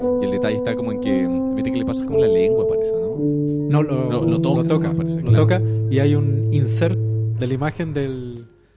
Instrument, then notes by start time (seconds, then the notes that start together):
tuba
0.00 B3
1.04 C4
2.10 A3
3.15 D3
4.18 E3
5.27 A2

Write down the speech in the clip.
y el detalle está como en que, viste que le pasa como la lengua, parece, ¿no? No, lo, Lo- lo toca, lo toca, nomás parece, lo claro. toca y hay un insert de la imagen del,